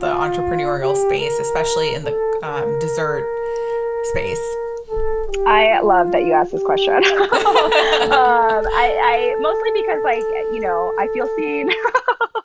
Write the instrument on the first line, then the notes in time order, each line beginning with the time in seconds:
horn
0.00 F4
0.80 G4
1.18 A#4
2.03 A4
2.44 A#4
4.88 A4
5.27 G4
5.68 F4
6.49 G4
7.29 A4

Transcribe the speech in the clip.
the entrepreneurial space especially in the um, dessert space I love that you asked this question. um, I, I, mostly because like you know I feel seen.